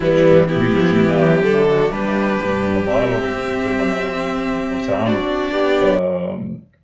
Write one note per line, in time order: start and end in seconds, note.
0.00 0.70 E3
0.00 0.48 G3
0.00 0.48 B3
0.00 0.43 E4
0.48 1.43 B3
0.48 1.17 E4
0.48 1.44 G4
0.72 0.95 F3
0.95 1.42 E3
1.17 1.65 G4
1.42 1.90 D3
1.42 2.87 D4
1.42 1.91 A4
1.70 1.94 F#4
1.91 2.39 G3
1.91 5.06 G4
1.91 2.87 B4
2.43 2.86 G2
2.86 5.50 C4
2.86 5.04 C4
2.86 5.05 E5
5.05 5.99 D4
5.05 5.52 F#4
5.05 5.99 D5
5.52 5.99 B3
5.52 5.99 G4